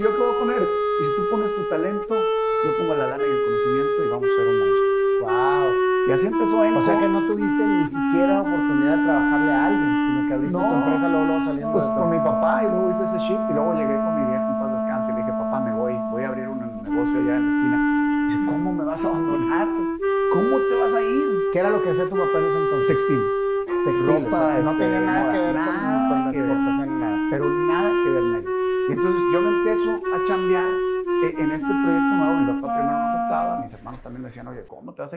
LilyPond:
\new Staff \with { instrumentName = "clarinet" } { \time 4/4 \tempo 4 = 57 gis'2 a'4 gis'4 | g'4 fis'4 e'4 d'8 cis'8 | d'2 cis'4 a4~ | a1 |
d'2 e'4 g'4~ | g'8 fis'8 g'4. f'8 dis'4~ | dis'8 c'8 cis'8 dis'8 f'4 fis'8 f'8~ | f'8 fis'4 f'16 dis'16 cis'4 ais4 | }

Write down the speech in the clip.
¿Yo qué voy a poner? Y si tú pones tu talento, yo pongo la lana y el conocimiento y vamos a ser un monstruo. ¡Wow! Y así empezó Enco. O sea que no tuviste ni siquiera oportunidad de trabajarle a alguien, sino que abriste tu empresa luego, luego saliendo pues de con mi papá y luego hice ese shift y luego llegué con mi viejo en paz descanse y le dije, papá, me voy, voy a abrir un negocio allá en la esquina. Dice, ¿cómo me vas a abandonar? ¿Cómo te vas a ir? ¿Qué era lo que hacía tu papá en ese entonces? Textiles. Textiles. Ropa, no este, tenía nada moda, que ver nada con, con la que ver. exportación, nada. pero nada que ver, Nayo. Y entonces yo me empiezo a chambear eh, en este proyecto nuevo. Mi papá primero no aceptaba, mis hermanos también me decían, oye, ¿cómo te vas a